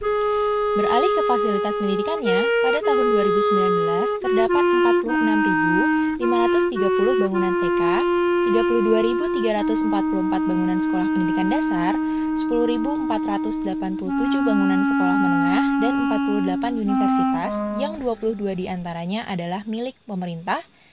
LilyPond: \new Staff \with { instrumentName = "clarinet" } { \time 4/4 \tempo 4 = 107 gis'1 | ais'4 gis'2~ gis'8 fis'8 | f'4 dis'2 f'4 | fis'4 f'2.~ |
f'4 dis'2.~ | dis'1~ | dis'4 cis'2.~ | cis'2 c'4 gis4 | }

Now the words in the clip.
Beralih ke fasilitas pendidikannya, pada tahun 2019 terdapat 46.530 bangunan TK, 32.344 bangunan sekolah pendidikan dasar, 10.487 bangunan sekolah menengah, dan 48 universitas yang 22 di antaranya adalah milik pemerintah